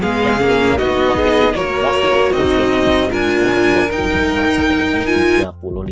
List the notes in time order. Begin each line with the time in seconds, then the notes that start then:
0.00 G#3 B3 G#4 F5
0.37 A#3 C#4
0.77 B3 D#4 F#4 D#5
1.16 G#4
1.54 A#3 F#4 A#4 C#5
2.32 C4 D#4 D#5
3.09 D4 F4 A#4 G#5
3.90 D#4 G5
5.05 F4 G#5